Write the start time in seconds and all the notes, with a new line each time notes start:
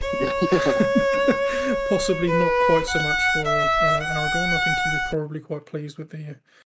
0.01 C#5
2.27 B4
2.87 F#5
3.44 E5
4.00 F#5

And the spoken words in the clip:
yeah, yeah. Possibly not quite so much for uh, Aragorn. I think he was probably quite pleased with the, uh,